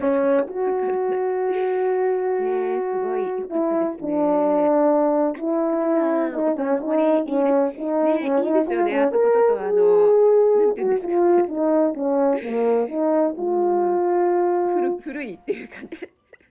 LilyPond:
\new Staff \with { instrumentName = "horn" } { \time 4/4 \tempo 4 = 128 cis'4 fis'2.~ | fis'2.~ fis'8 e'8~ | e'8 d'2. e'8~ | e'4. dis'8 cis'8 dis'4 cis'8~ |
cis'8 dis'4 cis'8 dis'8 f'8 cis'8 ais'8~ | ais'8 gis'2~ gis'8 fis'8 f'8~ | f'8 dis'4 cis'4 ais4 dis'8~ | dis'8 f'2.~ f'8 | }